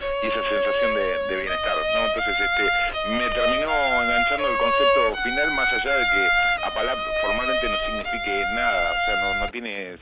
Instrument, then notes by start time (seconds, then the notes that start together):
violin
0.00 C#5
1.46 D#5
2.17 F5
2.93 D#5
3.67 F5
4.38 C#5
5.13 F#5
5.85 F5
6.57 D#5
8.04 F5